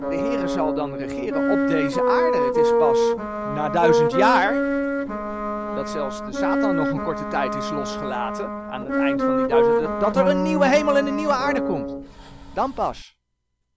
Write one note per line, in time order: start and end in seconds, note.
0.00 1.26 C#3
1.29 1.91 C#4
1.91 2.53 B3
2.53 3.16 A#3
3.17 3.80 G#3
3.80 4.10 A#3
4.10 4.42 C4
4.43 5.06 C#4
5.08 6.31 G#3
6.31 6.94 C#4
6.95 8.85 G#3
8.87 9.17 C#4
9.17 9.49 C4
9.50 9.81 A#3
9.82 10.13 G#3
10.13 10.72 F#3
10.72 11.35 G#3
11.37 12.00 C#3